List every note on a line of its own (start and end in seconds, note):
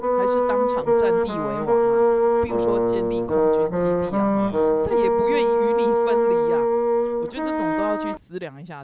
0.00 0.81 B3
0.85 1.26 A#3
1.26 1.65 G#3
1.65 2.46 A#3
2.48 3.28 A#2
3.28 3.68 D#3
3.70 4.10 F3
4.10 4.51 G3
4.51 4.88 D#3
4.88 7.32 A#3
7.36 8.17 D#4